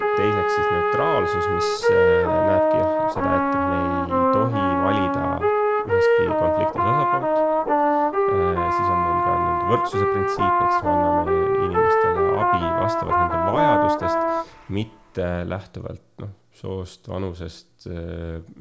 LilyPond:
\new Staff \with { instrumentName = "trombone" } { \time 4/4 \tempo 4 = 133 gis'1 | ais'4 dis'2 cis'4~ | cis'4 c'4 cis'2 | gis'4 ais'4 dis'4 f'4 |
dis'4 d'4 g'4 f'4~ | f'2 g'4 f'4 | d'4 g'4 a'4 g'8 f'8 | e'4 f'8 e'8 d'4 e'4 | }